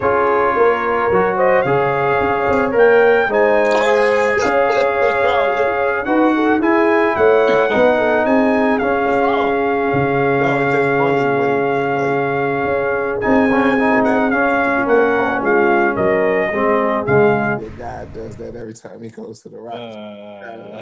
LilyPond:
<<
  \new Staff \with { instrumentName = "trumpet" } { \time 4/4 \tempo 4 = 109 cis''2~ cis''8 dis''8 f''4~ | f''4 g''4 gis''2 | f''2. fis''4 | gis''4 fis''2 gis''4 |
f''1~ | f''1 | gis''4. fis''8 f''4 fis''4 | f''4 dis''2 f''4 | }
  \new Staff \with { instrumentName = "horn" } { \time 4/4 gis'4 ais'4. c''8 cis''4~ | cis''2 c''2 | cis''2. b'8 a'8 | gis'4 cis''4 b'8 a'8 gis'4~ |
gis'1~ | gis'1~ | gis'2. ais'4 | f'4 ais'4 gis'2 | }
  \new Staff \with { instrumentName = "trombone" } { \time 4/4 f'2 fis'4 gis'4~ | gis'4 ais'4 dis'4 gis'4~ | gis'2. fis'4 | e'2 dis'2 |
cis'1~ | cis'1 | dis'8 cis'8 dis'4 cis'2~ | cis'2 c'4 gis4 | }
  \new Staff \with { instrumentName = "tuba" } { \time 4/4 cis'4 ais4 fis4 cis4 | cis'8 c'8 ais4 gis2 | cis'2. dis'4 | e'4 a4 b4 c'4 |
cis'2 cis2~ | cis2. cis'4 | c'2 cis'4 ais4 | gis4 fis4 gis4 cis4 | }
>>